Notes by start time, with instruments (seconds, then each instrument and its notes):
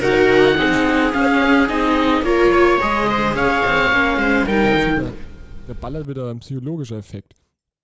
0.00 cello D#4, viola F#4 A#4, oboe F#5
0.56 cello C4, viola D#4 G#4
1.12 viola C#4, cello C#4, oboe F5
1.68 cello C4, viola D#4, oboe D#5
2.22 cello A#3, viola F4 A#4, oboe C#5
2.51 viola C#5
2.80 cello G#3, viola G#4, oboe D#5
3.09 viola C5
3.34 cello C#4, viola C#5, oboe F5
3.65 cello C4
3.92 cello A#3, viola C#4
4.17 cello G#3, viola C5
4.46 cello G3, viola D#4 A#4, oboe G5
4.77 cello D#3